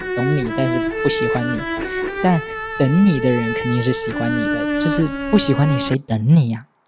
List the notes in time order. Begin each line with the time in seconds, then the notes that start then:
0.00 F#4
0.47 E4
0.90 A4
1.37 D4
1.58 E4
1.83 F#4
2.07 G4
2.27 A4
4.12 D4
5.00 C#4